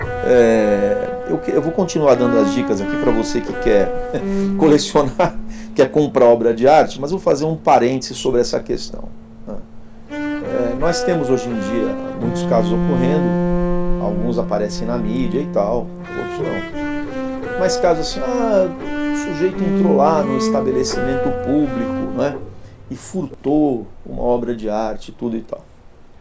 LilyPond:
\new Staff \with { instrumentName = "double bass" } { \time 4/4 \tempo 4 = 86 b2. cis'4 | d'4 b4 g4 a4~ | a1~ | a2~ a8 d'8 c'8 b8~ |
b8 c'4 f2~ f8~ | f2. f'8 e'8 | d'8 c'8 b4 c'4 d'4 | g4 a4 b4 c'4 | }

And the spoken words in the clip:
é, eu, eu, vou continuar dando as dicas aqui para você que quer colecionar, quer comprar obra de arte, mas vou fazer um parêntese sobre essa questão. Né? É, nós temos hoje em dia muitos casos ocorrendo, alguns aparecem na mídia e tal, outros não. Mas casos assim, ah, o sujeito entrou lá no estabelecimento público né, e furtou uma obra de arte, tudo e tal.